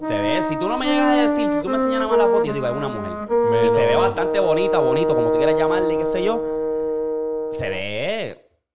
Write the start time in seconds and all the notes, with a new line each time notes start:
0.00 D#4
0.82 D4
1.65 C4
2.08 A#3
2.45 G#3
3.28 A#3
4.15 D#3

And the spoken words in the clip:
Se ve, si tú no me llegas a decir, si tú me enseñas nada más la foto, yo digo, es una mujer. Y Menos- se ve bastante bonita, bonito, como tú quieras llamarle, qué sé yo. Se ve,